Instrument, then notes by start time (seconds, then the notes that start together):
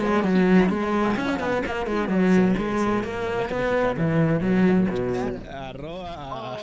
cello
0.00 G#3
0.23 F#3
0.69 G#3
1.16 C#4
1.39 B3
1.65 A#3
1.86 G#3
2.08 F#3
2.57 G#3
3.03 A#3
3.49 B3
3.97 E3
4.40 F#3
4.89 B2